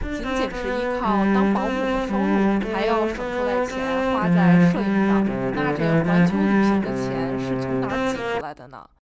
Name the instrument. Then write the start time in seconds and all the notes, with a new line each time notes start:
cello
0.02 D4
0.23 C4
0.51 B3
1.04 G3
1.56 C4
2.08 G3
2.63 A3
3.16 B3
3.69 C4
4.21 F3
4.74 G3
5.28 C3
5.55 D3
5.78 E3
6.05 F3
6.29 G3
6.85 C3
7.89 C4
8.15 A#3